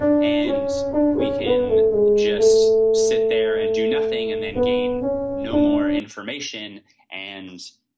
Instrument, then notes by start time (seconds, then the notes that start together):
tuba
0.00 D4
0.47 C#4
0.93 D4
1.18 C#4
1.46 B3
1.69 A3
1.91 G#3
2.37 A3
4.55 B3
5.01 C#4
5.52 D4